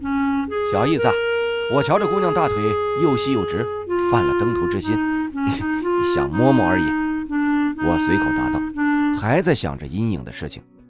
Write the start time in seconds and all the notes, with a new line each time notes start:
0.00 C#4
0.48 G#4
0.95 A#4
1.93 G#4
3.86 F4
4.80 D#4
5.32 C#4
5.57 D#4
5.81 F4
6.29 D#4
7.26 D4
7.74 D#4
8.73 D4